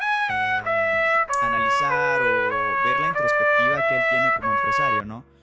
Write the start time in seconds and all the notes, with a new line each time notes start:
0.00 G#5
0.29 F#5
0.65 E5
1.28 C#5
1.89 B4
2.50 C#5
3.14 D5
3.76 E5
4.41 C#5